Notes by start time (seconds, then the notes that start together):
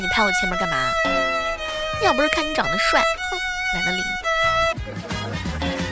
0.00 F#5
0.52 E5
1.57 D#5
2.63 E5
3.17 F#5
4.23 E5